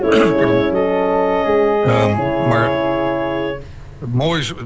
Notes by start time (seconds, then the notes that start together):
0.00 A3 C#4 E4 C#5
0.34 G#3
0.70 F#3 A4 D#5
1.44 G#3 G#4
1.81 C4
2.13 C#3 E4 C#5